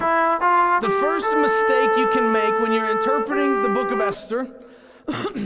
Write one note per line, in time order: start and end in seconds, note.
0.00 0.40 E4
0.40 0.82 F4
0.83 1.22 G4
1.22 3.29 A4
3.30 4.13 G4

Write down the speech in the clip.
The first mistake you can make when you're interpreting the book of Esther